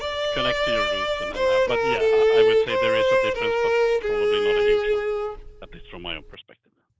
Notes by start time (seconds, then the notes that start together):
0.00 D5
1.34 C5
1.68 A#4
1.99 A4
2.67 C5
3.34 A#4
4.02 G#4